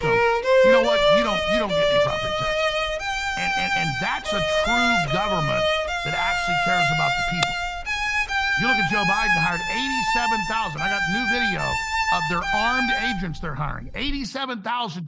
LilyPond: \new Staff \with { instrumentName = "violin" } { \time 4/4 \tempo 4 = 145 ais'4 c''4 d''4 dis''4 | d''4 dis''2~ dis''16 g''8.~ | g''2~ g''16 dis''4 f''8.~ | f''16 dis''2 f''4.~ f''16~ |
f''2. gis''4 | g''4. gis''4. a''4~ | a''2 g''2 | a''2 g''2 | }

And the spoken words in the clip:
to them. You know what? You don't you don't get any property taxes, and and and that's a true government that actually cares about the people. You look at Joe Biden hired 87,000. I got new video of their armed agents they're hiring. 87,000